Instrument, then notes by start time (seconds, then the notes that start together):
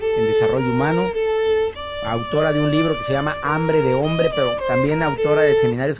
violin
0.00 A4
0.57 A#4
1.14 A4
1.75 D5
3.44 A#4
4.03 D#5
4.32 D5
4.58 C5
4.89 A#4
5.17 A4